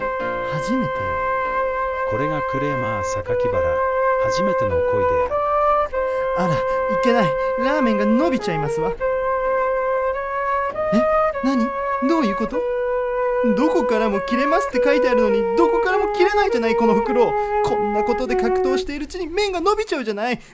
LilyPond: \new Staff \with { instrumentName = "flute" } { \time 4/4 \tempo 4 = 102 c''1~ | c''4. b'8 c''2 | b'4 d''4 c''2~ | c''2~ c''16 gis'8 ais'8 c''8.~ |
c''4~ c''16 cis''4 dis''4 cis''8.~ | cis''4~ cis''16 b'2~ b'8. | cis''4 b'4 ais'4 gis'4 | ais'4 gis'2 fis'4 | }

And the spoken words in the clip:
初めてよ。これがクレーマー榊原。初めての恋である。あらいけない。ラーメンが伸びちゃいますわ。え？何？どういうこと？どこからも切れますって書いてあるのにどこからも切れないじゃないこの袋。こんなことで格闘しているうちに麺が伸びちゃうじゃない。